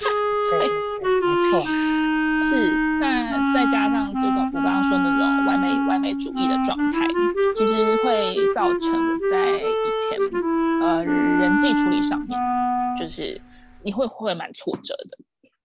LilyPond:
\new Staff \with { instrumentName = "clarinet" } { \time 4/4 \tempo 4 = 147 gis'2~ gis'8 fis'8 f'4 | dis'1 | cis'2 c'4 cis'4~ | cis'2.~ cis'8 c'8~ |
c'8 d'8 e'8 f'8 g'8 a'4.~ | a'8 g'8 f'8 e'4 g'4 a'8~ | a'4 g'16 f'16 e'4. d'4~ | d'2 b2 | }